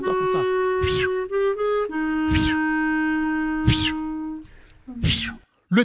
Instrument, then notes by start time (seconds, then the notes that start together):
clarinet
0.00 F#4
1.29 G4
1.55 G#4
1.89 D#4